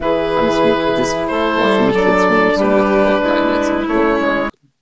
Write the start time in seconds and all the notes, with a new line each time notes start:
0.00 E3 E4 G#4 B4
1.27 A3 A4 C5
1.61 G3
1.93 F#3 D4 D5
2.55 G3 G4 B4
3.22 G#3 E4
3.87 A3 C#4 C#5
4.20 G#3